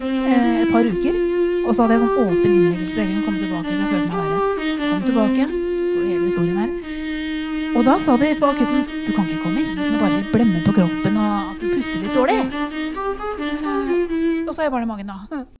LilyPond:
\new Staff \with { instrumentName = "viola" } { \time 4/4 \tempo 4 = 132 c'4 e'4 f'2 | g'4 f'4 dis'2 | d'4 g'4 dis'8 d'8 c'4 | f'2. dis'4~ |
dis'2~ dis'8 d'4 dis'8~ | dis'4. d'4 dis'4.~ | dis'4. f'8 dis'8 d'8 c'8 d'8 | dis'8 g'8 gis'8 d'8 g'8 f'8 e'4 | }